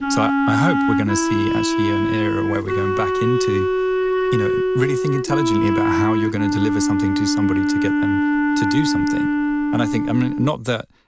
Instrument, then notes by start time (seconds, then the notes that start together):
clarinet
0.00 C#4
1.05 E4
2.66 F#4
5.26 E4
6.33 D4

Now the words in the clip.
So I, I hope we're going to see actually an era where we're going back into, you know, really think intelligently about how you're going to deliver something to somebody to get them to do something. And I think, I mean, not that